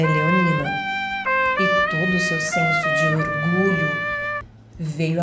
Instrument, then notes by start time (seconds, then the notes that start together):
trumpet
0.02 C5
0.63 G5
1.25 C5
1.56 D5
1.87 D#5
2.51 F5
2.82 D#5
3.18 D5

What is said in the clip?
é leonina e todo o seu senso de orgulho veio